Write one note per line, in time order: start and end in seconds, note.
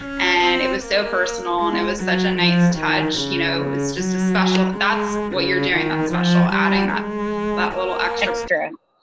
0.00 0.39 C#4
0.41 0.80 C4
0.80 1.59 A#3
1.59 1.99 G#3
2.00 2.38 F#3
2.38 2.74 F3
2.74 3.14 D#3
3.16 3.95 C#3
3.98 4.72 F#3
4.72 5.31 G#3
5.34 5.72 C#3
5.72 6.10 D#3
6.10 6.49 F3
6.49 6.88 G3
6.92 7.71 G#3
7.72 8.48 A#3